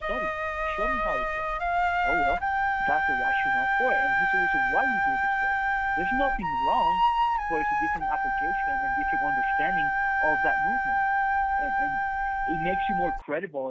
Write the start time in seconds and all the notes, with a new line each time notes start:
0.00 D#5
1.59 F5
2.40 G5
6.41 A#5
7.37 G#5
7.99 G5